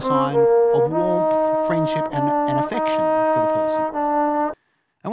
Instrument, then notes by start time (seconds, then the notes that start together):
trombone
0.00 C4
0.30 A#3
0.90 D#4
2.11 D4
2.72 D#4
3.93 D4